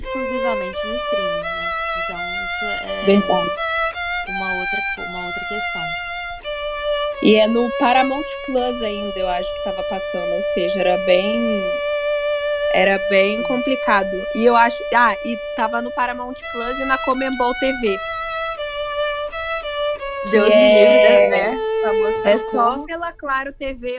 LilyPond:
\new Staff \with { instrumentName = "violin" } { \time 4/4 \tempo 4 = 84 c''4 d''4 e''4 f''4 | d''4 e''8 f''8 g''4 f''4~ | f''4 d''4 cis''2 | d''1~ |
d''1~ | d''2. e''4 | fis''4 e''4 d''4 e''8 d''8 | cis''4 b'4 a'2 | }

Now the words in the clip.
exclusivamente no streaming, né? Então, isso é Verdade. uma outra, uma outra questão. E é no Paramount Plus ainda, eu acho que tava passando, ou seja, era bem era bem complicado. E eu acho, ah, e tava no Paramount Plus e na Comembol TV. Deus me é- livre, né? Famoso É só pela Claro TV,